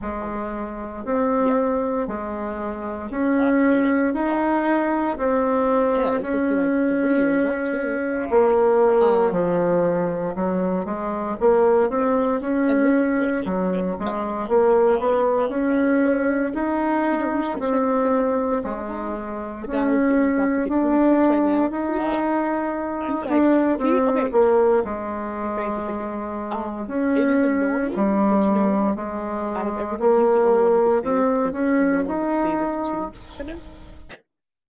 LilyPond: \new Staff \with { instrumentName = "bassoon" } { \time 4/4 \tempo 4 = 58 gis4 c'4 gis4 cis'4 | dis'4 c'4 cis'2 | ais4 f4 fis8 gis8 ais8 c'8 | cis'4 fis8 gis8 ais8 b8 cis'4 |
dis'4 c'4 gis4 cis'4 | d'4 dis'4. d'8 c'8 ais8 | gis2 cis'4 g4 | gis4 ais4 c'8 cis'8 dis'4 | }